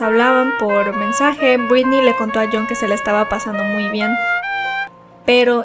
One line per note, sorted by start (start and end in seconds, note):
0.01 0.68 A#4
0.68 0.90 C5
0.91 1.36 C#5
1.38 1.56 D#5
1.56 1.79 C#5
1.82 2.27 C5
2.27 3.51 C#5
3.51 3.97 D#5
3.99 4.42 F5
4.42 4.87 G5